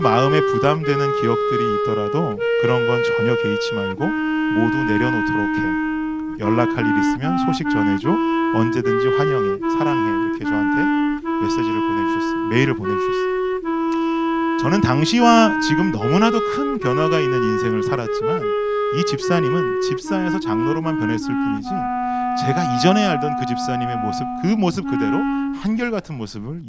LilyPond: \new Staff \with { instrumentName = "clarinet" } { \time 4/4 \tempo 4 = 75 g'4 gis'2 ais'4~ | ais'4 dis'2. | e'8 d'8 c'8 d'8 e'4 g'4 | e'4 d'4 e'2 |
fis'4 e'2 dis'4 | gis'4 fis'4. gis'16 a'16 gis'4 | fis'4 dis'8 e'8 dis'8 cis'8 b4~ | b2. cis'4 | }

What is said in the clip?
마음에 부담되는 기억들이 있더라도 그런 건 전혀 개의치 말고 모두 내려놓도록 해. 연락할 일 있으면 소식 전해줘. 언제든지 환영해. 사랑해. 이렇게 저한테 메시지를 보내주셨어요. 메일을 보내주셨어요. 저는 당시와 지금 너무나도 큰 변화가 있는 인생을 살았지만 이 집사님은 집사에서 장로로만 변했을 뿐이지 제가 이전에 알던 그 집사님의 모습 그 모습 그대로 한결같은 모습을